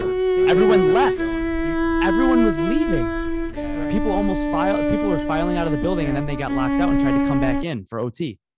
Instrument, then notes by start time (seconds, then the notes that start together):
viola
0.00 F#4
1.17 E4
3.55 D4
6.46 C#4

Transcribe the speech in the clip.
remember. I Everyone remember left. going. You, Everyone was leaving. Yeah. Right. People almost filed. People were filing out of the building, and then they got locked out and tried to come back in for OT.